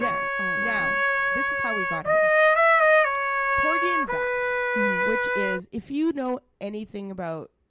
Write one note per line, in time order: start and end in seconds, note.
0.00 2.03 C#5
2.05 2.55 D#5
2.55 2.80 E5
2.80 3.04 D#5
3.04 4.06 C#5
4.08 5.60 B4